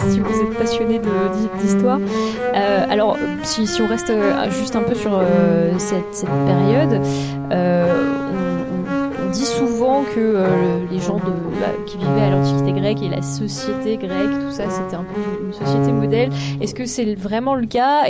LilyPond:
\new Staff \with { instrumentName = "double bass" } { \time 4/4 \tempo 4 = 115 g8 a8 ais4 fis4 g4 | a8 b8 c'4 d'8 dis'8 f'4 | cis'8 c'8 ais8 gis8 g4 gis4 | cis2. cis'4 |
c'4 cis'8 c'8 ais4 gis4 | dis4 f8 fis8 gis4 cis4~ | cis2 c'4 cis'4 | fis4 gis4 cis2 | }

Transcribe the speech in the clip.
si vous êtes passionné d'histoire. Euh, alors, si, si on reste euh, juste un peu sur euh, cette, cette période, on, on, on, dit souvent que les gens de, qui vivaient à l'Antiquité grecque et la société grecque, tout ça, c'était un peu une, une société modèle. Est-ce que c'est vraiment le cas?